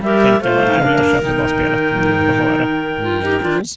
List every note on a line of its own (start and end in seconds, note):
0.00 0.40 G3
0.00 0.42 G4
0.00 0.41 A#4
0.00 0.42 E5
0.40 0.80 A3
0.40 0.63 F4
0.40 0.81 C5
0.40 1.22 F5
0.63 0.81 D#4
0.81 1.21 A#3
0.81 1.20 D4
0.81 3.61 A#4
1.20 3.21 D#3
1.20 3.00 D#4
1.20 3.61 G5
3.02 3.22 F4
3.21 3.41 D#4
3.21 3.41 G4
3.41 3.61 D4
3.41 3.61 F4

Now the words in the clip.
tänka så Det är här, nej klart men jag det- köper bara spelet, Mm. då har jag det. Mm. Precis.